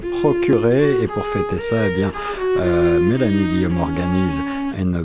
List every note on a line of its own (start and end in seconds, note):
0.02 0.79 F4
0.79 1.05 F#4
1.08 1.58 G#4
1.58 2.10 A#4
2.13 2.37 G#4
2.37 2.62 F#4
2.62 3.14 F4
3.15 3.68 D#4
3.70 4.74 C#4